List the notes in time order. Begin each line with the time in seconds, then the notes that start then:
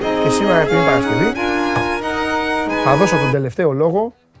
0.00 C4 D#4 G#4 D#5
0.67 C#4 F5
1.02 D#4 F#5
1.32 D4 F4 A#4 G#5
1.99 D#4 F#5
2.66 G#3 B4 G#5